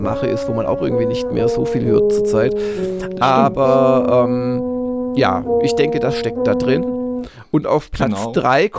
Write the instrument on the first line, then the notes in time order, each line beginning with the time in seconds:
tuba
0.02 C#4
0.89 B3
1.36 A#3
1.84 G#3
2.75 F#3
3.62 B3
5.45 A#3
6.35 B3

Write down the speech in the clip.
Mache ist, wo man auch irgendwie nicht mehr so viel hört zurzeit. Aber ähm, ja, ich denke, das steckt da drin. Und auf Platz 3 genau.